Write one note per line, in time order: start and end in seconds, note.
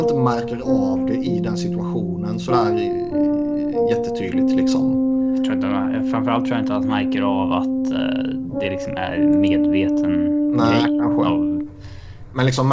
0.00 0.62 A#3
0.65 1.25 C4
1.25 2.48 F3
2.49 3.11 F4
3.11 3.73 D4
3.73 4.32 A#3
4.32 8.49 C4
8.52 9.14 C#4
9.14 11.61 D4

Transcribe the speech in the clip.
inte märker av det i den situationen sådär jättetydligt liksom. Tror inte, framförallt tror jag inte att man märker av att eh, det liksom är medveten Nej, grej kanske. Av, Men liksom